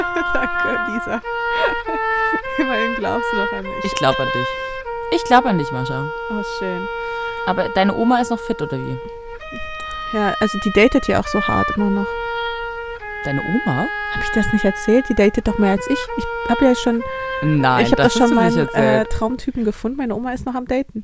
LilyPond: \new Staff \with { instrumentName = "oboe" } { \time 4/4 \tempo 4 = 99 f'2 ais'4 a'4 | c''4 ais'4 c''2 | ais'1~ | ais'2.~ ais'8 dis''8~ |
dis''2~ dis''8 d''4 ais'8~ | ais'4. gis'2~ gis'8~ | gis'4. ais'8 b'8 ais'4. | c''4 ais'2. | }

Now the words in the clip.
Danke, Lisa. Immerhin glaubst du noch an mich. Ich glaube an dich. Ich glaube an dich, Mascha. Oh, schön. Aber deine Oma ist noch fit, oder wie? Ja, also die datet ja auch so hart immer noch. Deine Oma? Habe ich das nicht erzählt? Die datet doch mehr als ich. Ich habe ja schon. Nein, ich habe das schon meinen äh, Traumtypen gefunden. Meine Oma ist noch am Daten.